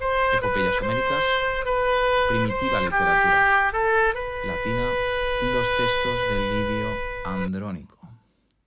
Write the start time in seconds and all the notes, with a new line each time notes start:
0.00 C5
0.41 B4
0.81 C5
1.65 B4
2.48 C5
2.90 G4
3.72 A4
4.14 B4